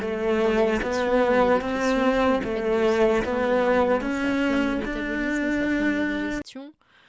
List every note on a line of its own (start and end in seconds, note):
0.00 0.80 A3
0.82 1.60 B3
1.60 2.40 C4
2.44 3.24 A3
3.24 4.01 B3
4.01 4.81 C#4
4.84 6.42 D4